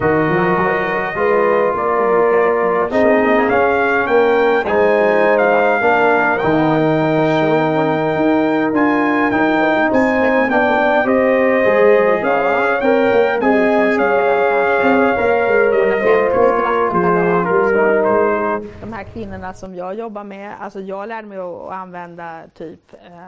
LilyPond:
<<
  \new Staff \with { instrumentName = "trumpet" } { \time 4/4 \tempo 4 = 103 dis''2. d''4~ | d''4 dis''4 f''4 g''4 | gis''4~ gis''16 f''4.~ f''16 g''4~ | g''2. gis''4 |
g''4 gis''4 g''4 dis''4~ | dis''4 f''4 g''4 gis''4 | f''2. dis''4 | cis''4 c''4 ais'4 c''4 | }
  \new Staff \with { instrumentName = "horn" } { \time 4/4 ais'2 b'4 ais'4~ | ais'4 gis'2 ais'4 | c''2 ais'2~ | ais'1~ |
ais'4 c''4 d''4 c''4~ | c''4 cis''2 dis''4 | cis''2.~ cis''8 c''8~ | c''8 ais'8 gis'4 ais'4. gis'8 | }
  \new Staff \with { instrumentName = "trombone" } { \time 4/4 fis'2 f'2~ | f'4 dis'4 cis'2 | dis'2 d'4 dis'4~ | dis'2. f'4 |
dis'2 d'4 g'4 | gis'2 ais'4 gis'4~ | gis'2 ais'4. f'8~ | f'2~ f'8 dis'4. | }
  \new Staff \with { instrumentName = "tuba" } { \time 4/4 dis8 f8 fis4 gis4 ais4~ | ais4 c'4 cis'4 ais4 | gis2 ais4 dis4~ | dis2 dis'4 d'4 |
dis'4 c'4 b4 c'4 | gis4 cis'4 c'8 ais8 c'4 | cis'4. c'8 ais8 gis8 g8 a8 | ais4 f4 g4 gis4 | }
>>